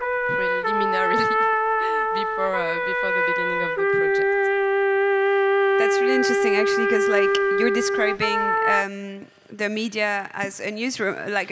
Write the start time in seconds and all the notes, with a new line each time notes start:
0.00 B4
0.63 A4
2.52 B4
3.76 G4
8.20 A4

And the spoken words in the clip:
preliminarily before, uh, before the beginning of the project. That's really interesting, actually, because like you're describing um, the media as a newsroom, like